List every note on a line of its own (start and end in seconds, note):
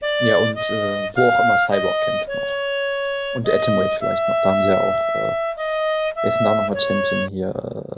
0.01 0.55 D5
0.55 1.12 D#5
1.15 1.69 F5
1.69 2.26 D#5
2.27 3.41 C#5
3.44 4.00 D#5
4.00 5.56 E5
5.56 6.13 D#5
6.15 6.72 E5
6.72 7.28 C#5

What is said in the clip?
Ja, und äh, wo auch immer Cyborg kämpft noch. Und Atomweight vielleicht noch. Da haben sie ja auch äh, wer ist denn da nochmal Champion hier?